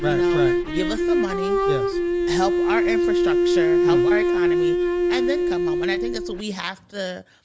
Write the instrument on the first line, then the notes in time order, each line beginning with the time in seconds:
viola
0.00 F4
0.66 D#4
0.97 F4
1.28 G4
1.92 F4